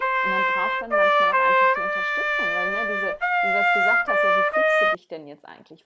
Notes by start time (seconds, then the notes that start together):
0.00 C5
0.90 D5
1.32 C5
1.74 D5
3.20 F5
4.06 D5
4.52 D#5